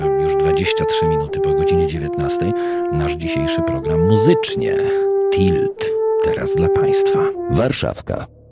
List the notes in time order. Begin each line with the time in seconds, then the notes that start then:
0.00 G4
0.63 A4
1.27 G4
1.93 F4
3.20 E4
3.82 A4
4.47 G4
5.76 A4
6.39 G4
7.33 F4